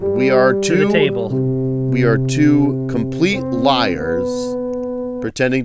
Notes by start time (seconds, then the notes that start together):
0.00 G3
1.29 C3
3.32 C4
3.97 B3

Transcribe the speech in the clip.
we are two the table. we are two complete liars pretending